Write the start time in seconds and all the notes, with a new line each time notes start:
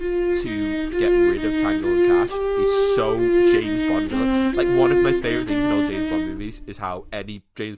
0.00 F4
0.45 D#4
0.92 F4
1.37 D#4
1.83 F4
2.30 G4
3.18 F4
3.62 D#4
4.11 C4
4.53 F4
5.24 D#4
5.47 D4
5.91 D#4